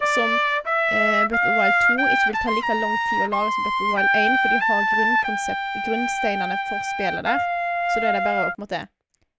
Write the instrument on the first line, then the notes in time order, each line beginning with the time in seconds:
trumpet
0.00 D5
0.65 E5
1.32 F5
1.98 G5
2.33 A5
2.47 C6
2.62 A#5
3.31 C6
3.97 G5
4.60 A5
5.24 G5
7.25 F5